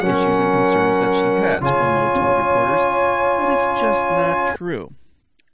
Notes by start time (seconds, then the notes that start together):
0.00 F#3 C#4 A#4 F#5
1.60 C#3 F4 C#5 G#5
2.14 C#4